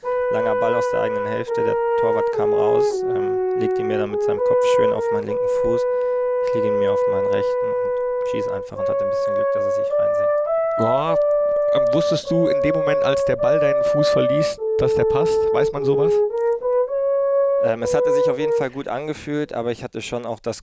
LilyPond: \new Staff \with { instrumentName = "horn" } { \time 4/4 \tempo 4 = 103 b'2~ b'8 ais'4. | gis'4 fis'2 gis'8 b'8~ | b'8 ais'8 b'2.~ | b'2. cis''4~ |
cis''4 d''4 e''4 d''4~ | d''4 cis''2 d''4~ | d''4 a'2 gis'4 | ais'8 b'8 cis''4. b'4 ais'8 | }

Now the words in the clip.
Langer Ball aus der eigenen Hälfte, der Torwart kam raus, ähm, legte mir dann mit seinem Kopf schön auf meinen linken Fuß. Ich lege ihn mir auf meinen rechten und schieße einfach und hatte ein bisschen Glück, dass er sich reinsenkt. Ja, ähm, wusstest du in dem Moment, als der Ball deinen Fuß verließ, dass der passt? Weiß man sowas? Ähm, es hatte sich auf jeden Fall gut angefühlt, aber ich hatte schon auch das